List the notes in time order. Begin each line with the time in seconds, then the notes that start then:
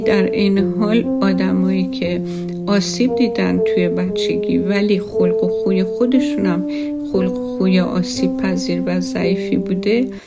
0.00 A3
0.56 F3
1.02 C4
2.04 F3
3.07 A#3
3.55 A3
4.07 G#3
5.11 A3
6.11 D4
7.13 B3
8.16 C4
9.18 G3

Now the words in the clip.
در این حال آدمایی که آسیب دیدن توی بچگی ولی خلق و خوی خودشونم خلق و خوی آسیب پذیر و ضعیفی بوده